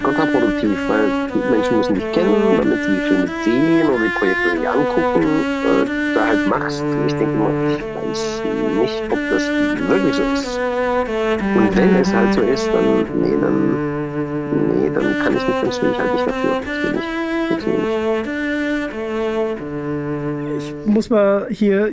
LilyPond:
\new Staff \with { instrumentName = "cello" } { \time 4/4 \tempo 4 = 92 d'4 cis'4 b4 a4 | d'4 e'4 f'4 b4 | cis'4 d'4 d2 | a2 d'4 cis'4 |
b4 a8 g8 fis8 g8 a4 | d2. d'8 c'8 | b4 c'8 d'8 e'4 a4 | d'4 a4 d2 | }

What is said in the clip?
kontraproduktiv, weil die Menschen müssen dich kennen, damit sie die Filme sehen oder die Projekte sich angucken, äh, die du da halt machst. Und ich denke immer, ich weiß nicht, ob das wirklich so ist. Und wenn es halt so ist, dann, nee, dann, nee, dann kann ich nicht, dann stehe ich halt nicht dafür. Es geht nicht, funktioniert nicht. Ich muss mal hier